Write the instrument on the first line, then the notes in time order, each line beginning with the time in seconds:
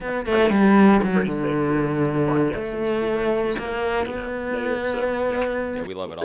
cello
0.00 B3
0.26 A3
0.49 G3
1.03 F#3
1.26 D3
2.54 A3
3.58 A#3
4.05 B3